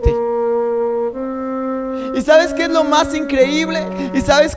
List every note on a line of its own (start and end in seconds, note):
0.00 1.12 A#3
1.12 2.24 C4
2.24 3.38 C#4
3.39 4.52 F#3